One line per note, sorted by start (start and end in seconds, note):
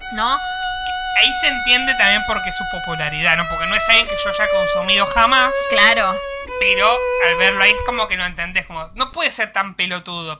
0.00 3.24 F#5
3.24 4.05 E5
4.06 4.84 D5
4.84 6.46 C#5
6.47 8.09 B4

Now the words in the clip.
¿no? Ahí se entiende también por qué su popularidad, ¿no? Porque no es alguien que yo haya consumido jamás, Claro. pero al verlo ahí es como que no entendés, como, no puede ser tan pelotudo,